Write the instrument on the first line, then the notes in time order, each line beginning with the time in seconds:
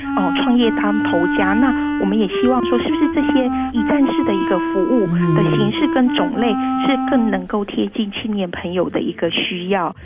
clarinet
0.00 C#4
0.58 D4
2.29 G4
2.56 F4
2.87 E4
3.14 D4
3.42 C4
3.73 D4
3.99 E4
5.17 F4
5.70 E4
6.03 D4
6.30 C4